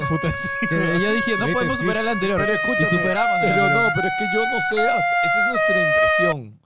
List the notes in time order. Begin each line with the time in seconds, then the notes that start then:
0.00 C#5
2.35 D#5
3.15 F5
3.94 F#5
4.76 F5
5.53 D#5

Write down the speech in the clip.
Puta, sí. Que yo dije, no podemos superar el anterior. Pero escúchame. Y superamos el Pero anterior. no, pero es que yo no sé, hasta- esa es nuestra impresión.